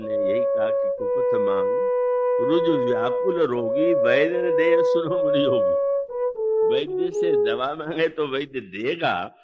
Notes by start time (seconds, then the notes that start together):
0.00 C#5
0.98 B4
3.54 C#5
4.30 B4
5.04 C#5
6.09 B4
6.35 A4
6.86 F#4
7.11 G#4